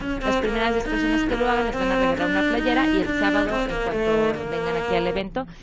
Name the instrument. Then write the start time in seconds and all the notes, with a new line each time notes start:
cello
0.00 C#4
0.21 C4
0.45 A#3
0.85 D#4
1.33 A#3
1.73 C4
2.18 D4
2.58 D#4
3.05 D4
3.49 C4
3.69 A#3
3.91 A3
4.34 A#3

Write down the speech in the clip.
Las primeras 10 personas que lo hagan les van a regalar una playera y el sábado, en cuanto vengan aquí al evento,